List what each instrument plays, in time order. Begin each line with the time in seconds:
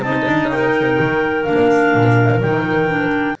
0.00 double bass C4, clarinet D#4 D#5 A5
0.26 double bass D4
0.49 double bass D#4, clarinet A#4 G5
0.99 double bass D#3
1.43 double bass A#3, clarinet D4 F5
1.94 double bass A#2
2.42 double bass D#3, clarinet D#4 G5
2.88 clarinet D4